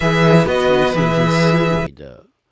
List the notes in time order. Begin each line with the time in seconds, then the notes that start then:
0.00 E3 G#4 B4 E5
0.46 B3 F#4 D#5
0.95 E3 G#4 E5